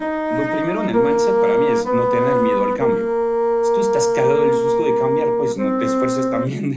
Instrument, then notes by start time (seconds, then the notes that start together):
bassoon
0.00 D#4
0.92 A#3
1.84 B3
2.79 A#3
5.56 C4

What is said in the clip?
lo primero en el mindset para mí es no tener miedo al cambio si tú estás cagado del susto de cambiar, pues no te esfuerces también